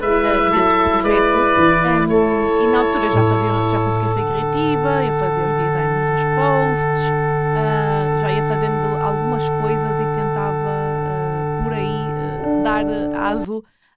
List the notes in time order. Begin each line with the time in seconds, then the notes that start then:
0.00 G#3 E4 B4 E5
0.51 F#3 A4
1.02 G#3 B4 D5
1.57 E3
2.08 A3 A4 C#5
3.12 A2
4.13 D3 D4 F#5
12.42 D4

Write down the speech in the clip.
uh, desse projeto. Um, e na altura já fazia, já conseguia ser criativa, eu fazia os designs dos posts, uh, já ia fazendo algumas coisas e tentava por aí dar aso